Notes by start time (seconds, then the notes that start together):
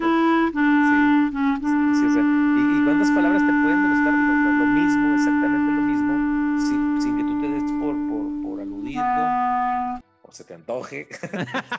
0.00 E4
0.52 D4
1.31 C#4
1.60 D4
8.93 B3